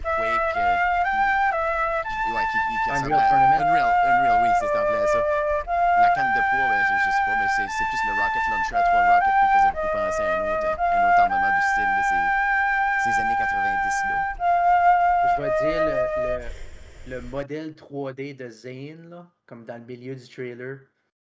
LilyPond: \new Staff \with { instrumentName = "flute" } { \time 4/4 \tempo 4 = 117 e''4 f''4 g''4 e''4 | a''2 g''4 f''4~ | f''4 d''2 f''4 | g''2. a''4~ |
a''4 f''4 g''4 dis''4~ | dis''4 f''4 g''2~ | g''1 | f''2 dis''2 | }